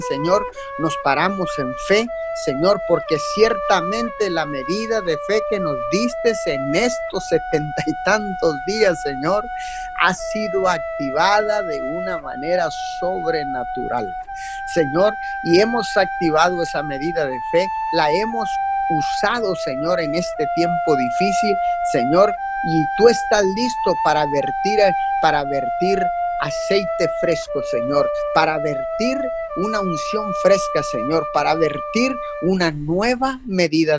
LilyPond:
\new Staff \with { instrumentName = "flute" } { \time 4/4 \tempo 4 = 59 b'8 cis''8 d''4 e''4 d''4 | cis''4 d''4 e''4 fis''4~ | fis''2 e''2 | fis''2 g''2~ |
g''4 a''4 g''4 e''4 | f''2 g''4 a''4 | g''4 f''4 e''4 d''4 | e''4 d''2. | }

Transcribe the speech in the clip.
Señor, nos paramos en fe, Señor, porque ciertamente la medida de fe que nos diste en estos setenta y tantos días, Señor, ha sido activada de una manera sobrenatural. Señor, y hemos activado esa medida de fe, la hemos usado, Señor, en este tiempo difícil, Señor, y tú estás listo para vertir, para vertir aceite fresco, Señor, para vertir una unción fresca, Señor, para vertir una nueva medida